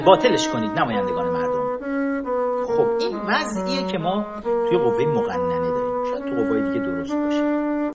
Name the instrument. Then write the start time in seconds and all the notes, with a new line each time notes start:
bassoon
0.00 D#4
0.90 B3
1.79 C#4
2.23 B3
2.67 A#3
3.10 G#3
3.53 F#3
3.98 G#3
4.43 A#3
5.30 B3
6.17 C#4
7.07 D4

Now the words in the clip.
باطلش کنید نمایندگان مردم. خب این وضعیه که ما توی قوه مقننه داریم. شاید تو قوه دیگه درست باشه.